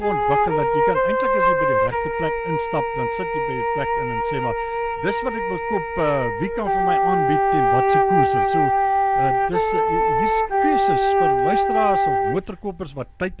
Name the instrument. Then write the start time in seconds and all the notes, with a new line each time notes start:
flute
0.00 G#4
0.49 A#4
0.94 C5
1.91 A#4
6.64 G4
9.52 A4
10.49 G4